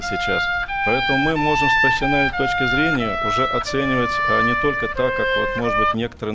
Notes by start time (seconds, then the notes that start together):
0.00 F5
0.67 G5
1.35 A5
2.00 G5
2.32 F5
2.99 E5
3.65 D5
4.95 C5
5.63 D5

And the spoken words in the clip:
сейчас. Поэтому мы можем с профессиональной точки зрения уже оценивать а не только так, как вот, может быть, некоторые